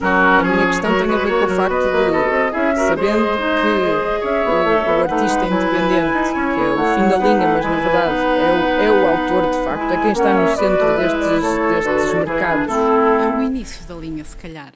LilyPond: <<
  \new Staff \with { instrumentName = "flute" } { \time 4/4 \tempo 4 = 142 ais'4 cis''2. | dis''2 e''4 dis''4~ | dis''2 e''2 | fis''4 gis''2. |
fis''2 gis''4 fis''4~ | fis''2. gis''4 | fis''8 e''8 d''4 e''8 d''8 cis''4 | b'8 cis''16 d''16 b'4 a'2 | }
  \new Staff \with { instrumentName = "oboe" } { \time 4/4 fis'4 gis'4 ais'8 b'8 cis''8 ais'8 | b'4 a'4 gis'8 ais'8 c''4~ | c''2 cis''2 | b'2. cis''4~ |
cis''4 b'2.~ | b'1 | cis''4 b'2 a'4~ | a'4 gis'4 e'2 | }
  \new Staff \with { instrumentName = "clarinet" } { \time 4/4 cis'2 fis'2~ | fis'2 e'8 fis'8 gis'4 | dis'4 gis'2 a'4 | dis'4 e'2.~ |
e'4 dis'4 e'4 dis'4~ | dis'2. e'4 | cis'4 fis'4 e'2 | fis'4 e'8 d'8 c'2 | }
  \new Staff \with { instrumentName = "bassoon" } { \time 4/4 fis4 f4 fis8 gis8 ais8 fis8 | b8 ais8 b8 c'8 cis'4 gis4~ | gis2 cis'8 b8 a8 b8 | a8 gis8 fis8 e8 e'8 dis'8 cis'8 b8 |
a8 fis8 b8 a8 gis8 e8 b4~ | b2. gis4 | ais4 b8 a8 gis4 a4 | d4 e4 a2 | }
>>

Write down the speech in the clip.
A minha questão tem a ver com o facto de, sabendo que o, o, artista independente, que é o fim da linha, mas na verdade é o, é o autor de facto, é quem está no centro destes, destes mercados é o início da linha, se calhar.